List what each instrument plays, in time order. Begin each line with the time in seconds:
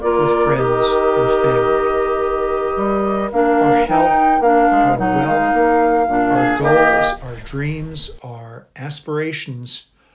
0.00 bassoon A#3, clarinet F4, oboe A#4, flute D5
0.55 bassoon D#3, clarinet G4, flute D#5
2.76 bassoon G3
3.31 bassoon A#3, clarinet D4, flute F5
3.87 clarinet D#4, bassoon D#4, flute G5
4.40 bassoon A#3, clarinet D4, flute F5
4.71 bassoon G#3
4.96 bassoon F#3, clarinet D#4, flute F#5
5.25 bassoon G#3, flute F5
5.53 bassoon A#3
6.07 bassoon A#2, clarinet D4
6.34 oboe G#4
6.59 bassoon D#3, clarinet A#3, oboe G4, flute D#5